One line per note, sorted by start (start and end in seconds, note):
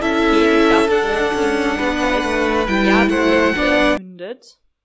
0.00 0.88 C#4
0.00 0.88 E4
0.00 1.77 A4
0.00 0.90 E5
0.88 1.32 D4
0.88 2.65 D4
0.88 2.66 F#5
1.33 1.77 C#4
1.77 2.23 B3
1.77 3.09 B4
2.23 2.67 A3
2.67 3.09 G3
2.67 3.54 E4
2.67 3.09 G5
3.09 3.53 A3
3.09 3.54 C5
3.09 3.97 F#5
3.54 3.97 B3
3.54 3.97 D4
3.54 3.97 D5